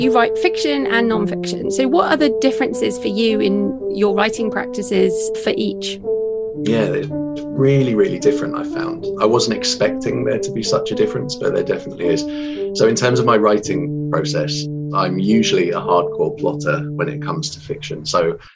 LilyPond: \new Staff \with { instrumentName = "tuba" } { \time 4/4 \tempo 4 = 110 a4. g8 f4 g4 | a4 b4 c'4 g8 a8 | b4 a4 g4 a4 | d4 d'4 cis'4 d'4 |
e'8 g8 a8 b8 c'4 g8 a8 | b4 cis'4 d'4 g4 | a4 d2. | g4 a4 d2 | }